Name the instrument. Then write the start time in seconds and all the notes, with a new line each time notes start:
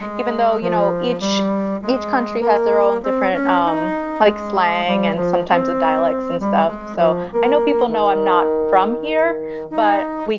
bassoon
0.00 G#3
0.61 F3
1.20 G3
1.82 G#3
2.40 A#3
3.02 C4
3.32 C#4
3.64 D#4
4.24 G#3
4.87 G3
5.15 F3
5.49 C4
6.40 G3
6.66 G#3
6.97 F3
7.32 A#3
7.88 D#3
9.70 D#4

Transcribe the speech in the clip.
even though you know each each country has their own different um, like slang and sometimes the dialects and stuff. So I know people know I'm not from here, but we